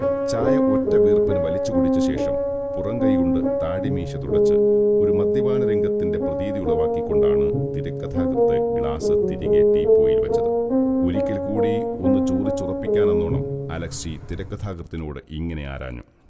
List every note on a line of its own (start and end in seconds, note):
0.00 0.42 C#4
0.44 0.85 C4
0.85 1.28 G#3
1.28 1.71 C#4
1.71 2.14 C4
2.16 2.99 C#4
2.99 3.42 C4
3.42 3.84 C#4
3.84 4.27 C#3
4.29 6.20 G#3
6.20 6.63 C#4
6.65 7.08 A#3
7.09 7.51 G#3
7.53 8.14 C#3
8.14 8.34 C4
8.34 8.98 A#3
9.01 9.20 G#3
9.20 9.42 F#3
9.44 9.84 G#3
9.84 10.27 A3
10.29 10.69 A#3
10.69 11.12 C4
11.13 11.55 C#4
11.55 11.98 A#3
12.03 12.43 C4
12.43 12.85 C#4
12.85 13.28 G#3
13.29 13.72 C#3